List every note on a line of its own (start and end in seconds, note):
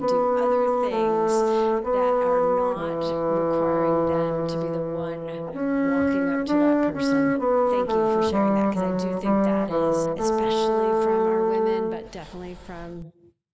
0.00 0.90 B3
0.90 1.82 A3
1.83 2.75 B3
2.75 5.52 E3
5.53 6.45 C#4
6.46 6.92 D4
6.93 7.38 C#4
7.38 7.85 B3
7.86 8.31 A3
8.31 8.74 G3
8.74 9.20 F#3
9.23 9.68 G3
9.68 10.15 E3
10.17 12.02 A3